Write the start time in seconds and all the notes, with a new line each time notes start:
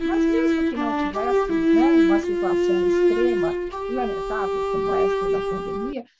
0.00 E4
0.75 D4
1.13 G4
1.49 E4
2.22 F4
3.71 G4